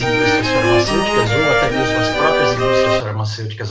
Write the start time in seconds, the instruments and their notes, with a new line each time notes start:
0.00 cello D#4, viola D#4, violin A#4 G5
0.20 cello D4
0.42 cello C4, violin C5 G#5
0.63 viola F4, violin D5
0.85 cello G3, viola G4, violin D#5 A#5
1.05 cello G#3, viola G#4
1.26 cello A#3, viola A#4, violin D5 F5
1.69 cello D#4, violin D#5 G5
2.12 cello B3, viola G4, violin D5
2.58 cello C4, violin C5 D#5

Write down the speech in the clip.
indústrias farmacêuticas, ou até mesmo as próprias indústrias farmacêuticas